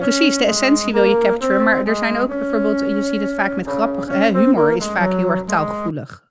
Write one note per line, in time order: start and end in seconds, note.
0.00 0.44 C#4
0.46 0.92 G#3
0.93 1.38 A#3
1.40 1.85 C4
1.85 2.27 G#3
2.27 3.63 C#4
3.65 4.07 C#3
4.07 4.29 C#4
4.33 4.54 C4
4.54 4.77 A#3
4.79 4.98 G#3
4.98 5.43 F#3
5.47 5.90 G#3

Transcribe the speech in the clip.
Precies, de essentie wil je capturen. Maar er zijn ook bijvoorbeeld, je ziet het vaak met grappig, hè, humor is vaak heel erg taalgevoelig.